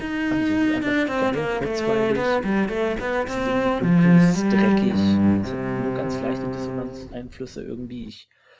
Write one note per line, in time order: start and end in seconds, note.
0.00 0.82 D#4
0.82 1.07 D4
1.07 1.34 C4
1.34 1.61 A#3
1.64 2.15 A3
2.15 2.42 B3
2.43 2.69 G3
2.69 2.96 A3
3.00 3.27 B3
3.27 3.82 C4
3.82 4.34 F3
4.34 4.88 G3
4.93 5.43 G2
5.43 7.07 C3